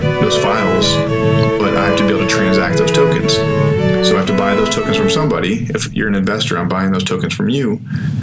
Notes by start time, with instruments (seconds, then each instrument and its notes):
0.00 cello B3, viola F#4, violin B4 D5
0.30 cello A3
0.55 cello G#3, viola E4, violin E5
0.81 violin D5
1.07 cello A3, violin A4 C#5
1.61 cello G#3, violin B4 D5
2.11 cello A3, violin A4 C#5
2.67 cello E3, violin G#4 B4
3.19 cello A3, violin A4 C#5
3.47 cello G#3
3.73 cello F#3, viola F#4, violin D5
4.25 cello G#3, viola B3, violin B4 E5
4.77 cello A3, violin A4
4.84 viola C#4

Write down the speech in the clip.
those files, but I have to be able to transact those tokens. So I have to buy those tokens from somebody. If you're an investor, I'm buying those tokens from you.